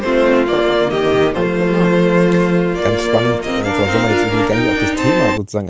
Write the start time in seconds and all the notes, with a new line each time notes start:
0.00 A3 C4 F4 C5
0.46 A#3 D5
0.90 D#3 G4 D#5
1.33 F3 A3 F4 C5
2.74 A#3 D5
3.42 C4 D#5
3.63 D4 A#4 F5
3.85 C4 D#4
4.06 D4 F4
4.28 A#3 D4
4.52 D#4 G5
4.75 D4
4.94 C4 C5 A5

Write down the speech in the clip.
klappt es halt einfach nicht, dann zerreißt der Markt. Ganz spannend, äh, Frau Sommer, jetzt ich will gar nicht auf das Thema sozusagen